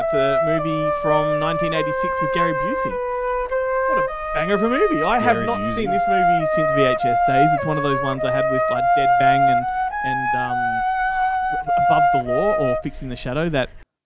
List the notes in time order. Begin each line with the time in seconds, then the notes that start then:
0.00 E5
0.58 D5
1.74 C5
2.89 B4
3.50 C5
4.07 D#5
5.85 F5
6.39 D#5
6.99 F5
7.57 C#5
8.17 D#5
8.75 F5
9.60 F#5
9.90 G#5
10.47 F#5
11.66 F5
12.25 D#5